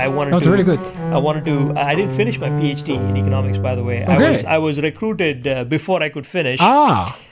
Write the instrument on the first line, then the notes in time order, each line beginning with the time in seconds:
double bass
0.00 F#3
0.49 G3
0.74 F#3
0.97 E3
1.45 D3
1.96 C3
2.41 D3
2.92 G2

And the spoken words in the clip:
i wanted That was to really good. i wanted to i didn't finish my phd in economics by the way i was i was recruited uh, before i could finish Ah.